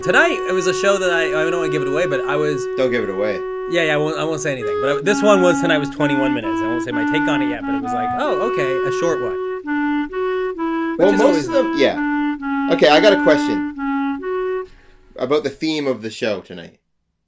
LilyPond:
\new Staff \with { instrumentName = "clarinet" } { \time 4/4 \tempo 4 = 131 fis'1~ | fis'1~ | fis'2 gis'4 cis'4~ | cis'4 d'4 e'4 d'4~ |
d'8 cis'8 b4 fis'2~ | fis'4 d'4 fis'4 e'4 | d'4 e'4 d'4 cis'4 | d'2 cis'4 fis'4 | }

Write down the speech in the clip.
Tonight it was a show that I I don't want to give it away, but I was Don't give it away. yeah yeah I won't I won't say anything. But I, this one was tonight was 21 minutes. I won't say my take on it yet, but it was like oh okay a short one. Which well, most always- of them, yeah. Okay, I got a question about the theme of the show tonight.